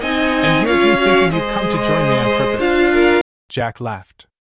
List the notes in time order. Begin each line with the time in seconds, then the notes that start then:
0.00 C4 D#4 D#5 G#5
0.64 C#4 F4 C#5 F5
0.97 F#4
1.30 G#3 G#4 C5 D#5
2.58 D4 F4 F5
2.93 A#4